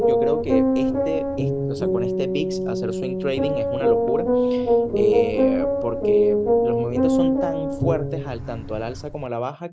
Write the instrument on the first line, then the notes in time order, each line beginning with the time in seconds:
tuba
0.00 A#3
0.48 C4
0.93 C#4
1.38 C#3
1.79 F#3
3.37 C#4
3.82 A#3
4.25 B3
4.66 A#3
4.92 G#3
5.12 A#3
5.37 C4
5.58 C#4
6.01 G#3
6.46 A#3
6.95 C4
7.35 C#4
7.81 C#3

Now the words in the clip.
Yo creo que este, este o sea, con este VIX hacer swing trading es una locura, eh, porque los movimientos son tan fuertes al tanto al alza como a la baja